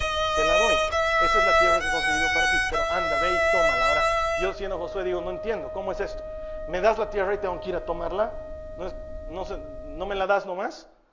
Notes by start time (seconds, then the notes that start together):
0.00 D#5
0.91 E5
1.80 F#5
2.73 E5
4.52 D#5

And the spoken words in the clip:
te la doy. Esa es la tierra que he conseguido para ti, pero anda, ve y tómala. Ahora, yo siendo Josué digo, no entiendo, ¿cómo es esto? ¿Me das la tierra y tengo que ir a tomarla? ¿No, es, no, ¿No me la das nomás?